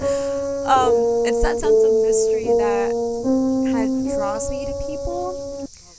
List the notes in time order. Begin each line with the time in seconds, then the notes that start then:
0.00 C#4
0.80 A#3
1.61 A3
2.45 A#3
3.23 C4
4.04 C#4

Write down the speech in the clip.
um, it's that sense of mystery that kind of draws me to people.